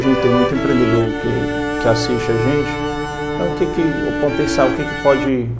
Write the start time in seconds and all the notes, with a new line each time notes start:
0.00 B3 G4 B4 D5
0.51 C#4 E4 A4 E5
1.01 D4
1.09 F#5
2.08 D3
3.78 D4
4.26 C#4 E4 G5
4.76 D4 F#5